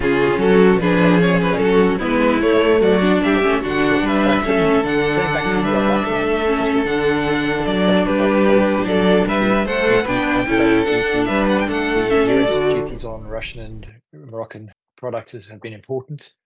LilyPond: <<
  \new Staff \with { instrumentName = "violin" } { \time 4/4 \tempo 4 = 149 gis'4 a'4 b'4 cis''8 b'8 | a'4 b'4 cis''4 d''4 | e''4 fis''4 e''2 | fis''2 e''2~ |
e''4 fis''2 d''4 | b'2 d''4 e''4 | fis''4 g''2 fis''4 | e''8 fis''16 g''16 fis''4 e''8 d''4. | }
  \new Staff \with { instrumentName = "violin" } { \time 4/4 f'4 fis'4 gis'2 | fis'4 e'2 fis'4 | g'4 fis'4 b'4 a'4~ | a'2 b'4 a'4~ |
a'1 | g'2 a'4 b'4 | c''4 b'4 a'2 | b'4 a'2. | }
  \new Staff \with { instrumentName = "viola" } { \time 4/4 cis'2 d'4 cis'4~ | cis'4 b4 a4. d'8~ | d'8 cis'8 d'2 cis'4 | d'1 |
cis'4 d'2.~ | d'1 | a'4 d'4 e'4 d'4~ | d'2 cis'4 fis'4 | }
  \new Staff \with { instrumentName = "cello" } { \time 4/4 cis4 fis4 f2 | fis4 gis4 a4 fis4 | g8 a8 d4 g4 a4 | d4. fis8 g4 a4~ |
a4 d2 fis4 | g2 fis4 g4 | a4 b4 cis'4 d'4 | g4 a2 d4 | }
>>